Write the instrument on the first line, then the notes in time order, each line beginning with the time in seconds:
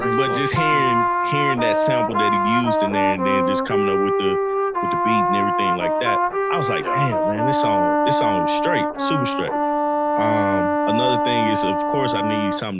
trombone
0.00 G4
0.55 F4
1.57 D#4
2.14 F4
2.64 D#4
2.91 D4
3.17 C4
3.69 G4
4.74 F4
5.79 D#4
6.05 F4
6.31 G4
6.84 F4
7.10 D#4
7.36 D4
8.94 C#4
9.50 D4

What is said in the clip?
but just hearing hearing that sample that he used in there, and then just coming up with the with the beat and everything like that, I was like, Yeah. damn, man, this song this song is straight, super straight. Um, another thing is, of course, I need something